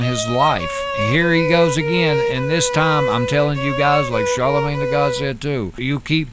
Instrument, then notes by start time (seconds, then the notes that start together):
violin
0.00 D#5
0.59 C#5
1.18 B4
1.79 A#4
2.34 B4
3.54 C#5
4.10 B4
4.41 A#4
4.73 B4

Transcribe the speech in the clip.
his life. Here he goes again, and this time I'm telling you guys, like Charlemagne the God said too, you keep